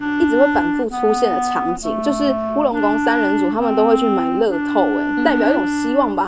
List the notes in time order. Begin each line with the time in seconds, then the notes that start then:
0.00 D4
0.90 B3
1.81 A3
2.71 D4
3.57 C4
4.47 D4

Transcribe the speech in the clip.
一直会反复出现的场景，就是乌龙宫三人组他们都会去买乐透，哎，代表一种希望吧。